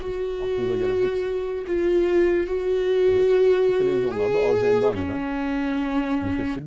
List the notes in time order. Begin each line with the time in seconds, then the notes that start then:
0.00 F#4
1.67 F4
2.47 F#4
4.11 G#4
4.94 C#4